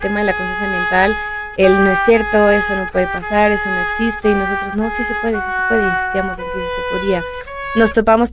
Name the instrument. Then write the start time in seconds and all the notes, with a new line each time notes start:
oboe
0.00 G#4
1.61 G4
2.12 G#4
2.93 G4
3.21 G#4
4.22 G4
4.80 G#4
5.32 F#4
6.37 B4
7.46 C#5